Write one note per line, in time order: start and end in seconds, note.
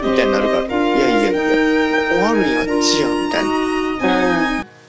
0.00 0.69 C4
0.00 0.66 G4
0.00 0.67 C5
0.00 0.67 D#5
0.67 1.34 D4
0.67 1.34 F4
0.67 3.30 A#4
0.67 1.33 F5
1.33 2.66 D#4
1.33 2.32 G5
2.34 2.67 G#5
2.66 3.30 D4
2.66 3.32 F4
2.66 3.99 A#5
3.30 3.96 D#4
3.30 3.97 F#4
3.30 4.62 D#5
3.97 4.62 C4
3.97 4.62 D#4
3.97 4.62 G#5